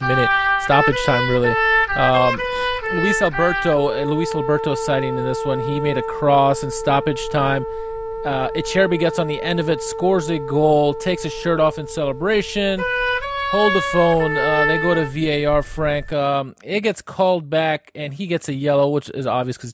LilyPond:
\new Staff \with { instrumentName = "oboe" } { \time 4/4 \tempo 4 = 127 g'4. a'8 b'4 a'4 | g'8 c''8 b'4 a'4 g'4 | a'1~ | a'1~ |
a'1~ | a'1~ | a'2. b'4 | cis''2 a'2 | }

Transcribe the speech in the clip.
minute stoppage time really. Um, Luis Alberto, uh, Luis Alberto sighting in this one. He made a cross in stoppage time. Uh, Acerbi gets on the end of it, scores a goal, takes his shirt off in celebration. Hold the phone. Uh, they go to VAR. Frank. Um, it gets called back, and he gets a yellow, which is obvious because he